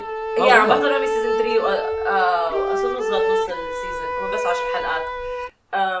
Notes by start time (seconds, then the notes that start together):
0.00 A4
2.52 G4
2.98 A4
3.50 B4